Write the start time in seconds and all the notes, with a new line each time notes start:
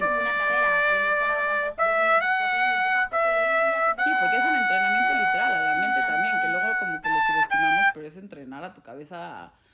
0.00 D5
1.77 E5
2.20 F#5
3.11 E5
3.97 F#5
7.03 A5
7.49 G5